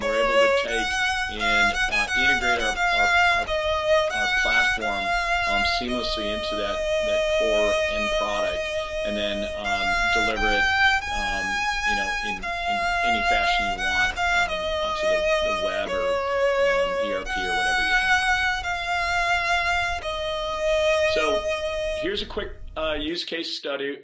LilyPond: \new Staff \with { instrumentName = "violin" } { \time 4/4 \tempo 4 = 87 cis''4 fis''4 f''8 fis''16 gis''16 fis''8 f''16 fis''16 | f''4 dis''4 fis''4 f''4~ | f''8 dis''2.~ dis''8~ | dis''2 f''4 g''4 |
gis''2 f''2 | fis''8 f''8 dis''2 cis''4~ | cis''4 fis''2 f''4~ | f''4 dis''2. | }